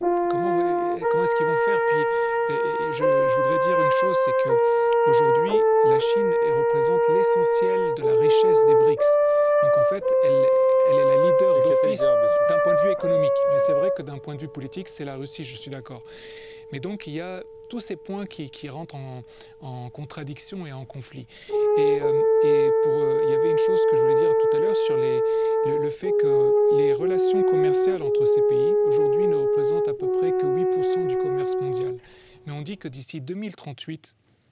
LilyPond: \new Staff \with { instrumentName = "horn" } { \time 4/4 \tempo 4 = 60 f'4 ais'2 c''4~ | c''8 ais'4 a'8 ais'2 | a'4 d''4 c''2 | d''4 cis''4 a'2~ |
a'1~ | a'4. gis'8 a'2~ | a'2 gis'4 fis'4 | gis'2 fis'2 | }